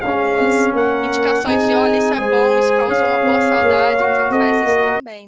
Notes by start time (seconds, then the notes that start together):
0.00 C#4 G#4 F5
0.39 C4
0.72 A#3 A#4 F#5
1.44 C4 D#4 G#4 G#5
2.16 G#3 G#4 C5
2.87 C#4 C#5 F5
3.21 C4
3.61 A#3
3.98 F#4
4.29 C4 A4 D#5
4.64 A#3 A#4